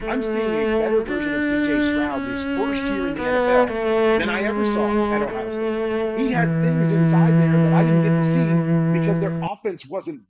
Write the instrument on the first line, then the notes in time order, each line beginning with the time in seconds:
cello
0.00 A3
1.08 D4
2.11 C#4
3.17 B3
3.68 A3
4.23 G#3
5.29 A3
6.33 E3